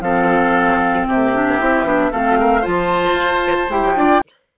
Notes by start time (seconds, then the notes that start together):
0.00 F3 C4 A4 F5
1.07 C3 G4 E5
1.32 D4
1.58 C4 E4
1.84 B3 D4
2.11 A3 C4 A4 F5
2.40 A#4
2.61 F3 F4 C5 A5
3.13 F4
3.70 E4 G4 G5
3.96 D4 F4 D5